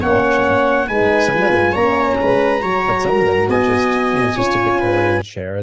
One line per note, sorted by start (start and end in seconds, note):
0.00 0.88 A#3
0.00 0.87 C#4
0.00 0.87 C#5
0.00 0.88 F#5
0.87 1.74 G#3
0.87 1.31 D#4
0.87 1.72 B4
0.87 1.75 G#5
1.33 1.75 F4
1.72 2.18 A#3
1.72 2.60 C#4
1.72 2.15 C#5
1.72 3.49 A#5
2.21 2.63 G#3
2.21 2.61 B4
2.60 3.47 F#3
2.60 4.34 F#4
2.60 3.05 C#5
3.07 3.49 A#4
3.47 4.34 B3
3.47 4.36 D#5
3.47 5.22 G#5
4.36 5.22 C#4
4.36 5.22 F4
4.36 4.79 C#5
4.79 5.22 B4